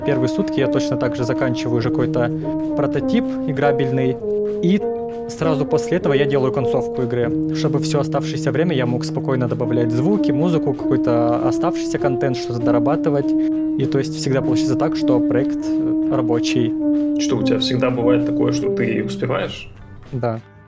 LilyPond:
\new Staff \with { instrumentName = "tuba" } { \time 4/4 \tempo 4 = 100 dis'4 d'4 dis'4 dis4 | dis'8 d'8 c'4 ais4 gis4 | ais4 c'8 ais8 gis4 ais4 | dis1 |
dis'4 d'4 dis'4 e'4 | f'4 d'4 dis'4 dis4 | dis'4 d'4 dis'2 | d'4 c'4 d'4 g4 | }